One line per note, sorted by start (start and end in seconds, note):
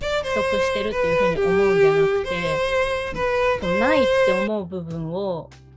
0.01 0.23 D5
0.23 0.90 C5
0.91 1.35 B4
1.35 2.24 G4
2.24 3.13 C5
3.14 3.59 B4
3.62 4.48 C5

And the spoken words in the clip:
不足してるっていうふうに思うんじゃなくてこのないって思う部分を